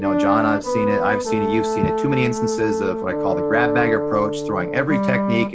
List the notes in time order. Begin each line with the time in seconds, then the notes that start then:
0.00 D4
0.63 B3
1.24 A3
3.07 D3
4.87 G3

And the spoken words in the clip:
know, John, I've seen it. I've seen it. You've seen it. Too many instances of what I call the grab bag approach, throwing every technique